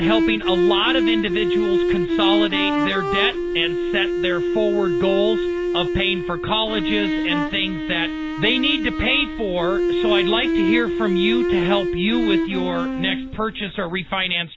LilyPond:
\new Staff \with { instrumentName = "viola" } { \time 4/4 \tempo 4 = 144 e'4 f'4 e'4 f'4~ | f'4 e'4 d'4 g'4 | f'1~ | f'1 |
dis'4. d'8 dis'2~ | dis'2. f'4~ | f'4 e'4 f'2~ | f'4 e'4 c'2 | }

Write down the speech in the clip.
helping a lot of individuals consolidate their debt and set their forward goals of paying for colleges and things that they need to pay for. So I'd like to hear from you to help you with your next purchase or refinance